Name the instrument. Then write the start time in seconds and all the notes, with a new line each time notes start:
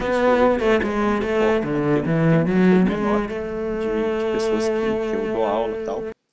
cello
0.00 B3
0.60 A3
0.83 G#3
1.22 A3
1.64 D3
2.05 E3
2.46 F#3
2.88 G#3
3.29 A3